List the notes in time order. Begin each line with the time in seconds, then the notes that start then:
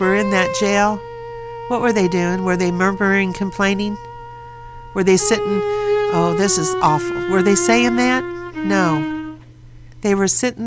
0.00 C5
0.83 A#4
5.18 G#4
6.43 F#4
6.86 F4
8.52 D#4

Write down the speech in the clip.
were in that jail, what were they doing? Were they murmuring, complaining? Were they sitting, oh, this is awful? Were they saying that? No. They were sitting